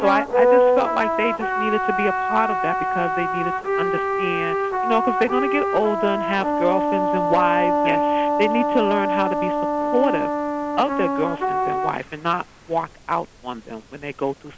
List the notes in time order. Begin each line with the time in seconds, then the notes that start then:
0.00 C#4
0.31 B3
0.83 E4
1.41 F#4
3.63 G4
4.71 F#4
5.29 G4
5.83 E4
6.42 D4
10.86 C#4
11.40 F#4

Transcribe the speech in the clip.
So I I just felt like they just needed to be a part of that because they needed to understand. You know, because they're going to get older and have girlfriends and wives, and Yes. they need to learn how to be supportive of their girlfriends and wife and not walk out on them when they go through